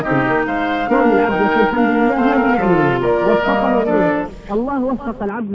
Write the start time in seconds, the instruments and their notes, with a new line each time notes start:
0.00 bassoon C4, clarinet D#4, oboe G4, flute D#5
0.28 bassoon A#3
0.46 bassoon G#3, oboe C5, flute F5
0.86 bassoon A#3, clarinet D4, oboe A#4
1.27 bassoon D#3, clarinet D#4, flute G5
1.71 bassoon A#3, clarinet D4, flute F5
2.15 bassoon A3, clarinet C4, oboe C5
2.36 oboe A#4
2.56 bassoon F3, clarinet F4, oboe A4
3.00 bassoon A#3, oboe A#4, flute D5
3.42 bassoon G3, clarinet A#3, flute D#5
3.84 bassoon F3, clarinet D4, oboe A4, flute D5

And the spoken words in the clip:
قلنا كون العبد يقول الحمد لله هذه نعمة من الله. وفقه إليها. الله وفق العبد